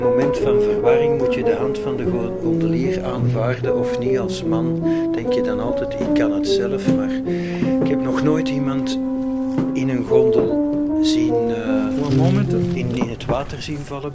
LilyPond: \new Staff \with { instrumentName = "tuba" } { \time 4/4 \tempo 4 = 149 b4 gis4 ais4 b8 ais8 | gis4 fis4 e4 fis4 | b,4 b4 g8 fis8 e4 | e'4 b4 cis'4 d'4 |
g4 c'4 f4 c'4~ | c'1~ | c'4 a4 d'4 dis'4 | ais4 c'4 c4 f4 | }